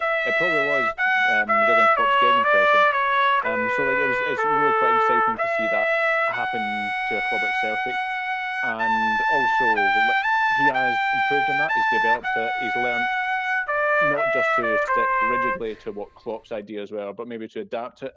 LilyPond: \new Staff \with { instrumentName = "trumpet" } { \time 4/4 \tempo 4 = 123 e''2 fis''4 e''4 | cis''4 d''4 cis''4 b'4~ | b'4 a'2 e''4~ | e''4 fis''2.~ |
fis''2 a''2 | g''4 a''4 g''2 | a''4 fis''2. | d''4 e''4 d''8 c''4. | }